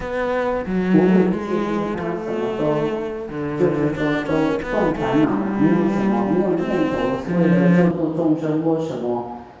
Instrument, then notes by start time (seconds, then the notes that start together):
cello
0.00 B3
0.66 F#3
1.32 G#3
1.98 A3
3.29 D3
3.95 D4
4.26 C#4
4.62 B3
4.95 A3
5.27 G3
6.58 C4
7.27 F3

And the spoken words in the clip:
无为界就是他什么都就是说都断烦恼了，没有什么，没有念头是为了救度众生或什么，